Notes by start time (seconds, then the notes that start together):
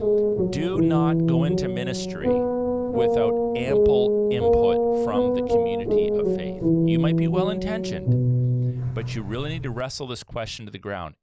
0.00 G#3
0.37 F#3
0.75 E3
1.47 F#3
2.24 B3
2.93 A#3
3.66 G#3
4.40 A#3
5.12 B3
5.48 A#3
5.88 G#3
6.23 F#3
6.61 E3
7.32 F#3
8.06 B2